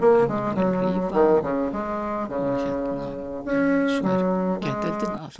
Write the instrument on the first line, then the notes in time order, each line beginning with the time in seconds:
bassoon
0.00 A#3
0.28 G#3
0.55 F#3
1.13 D#3
1.42 C#3
1.72 G#3
2.28 C#3
3.45 C#4
4.02 F#3
4.60 G#3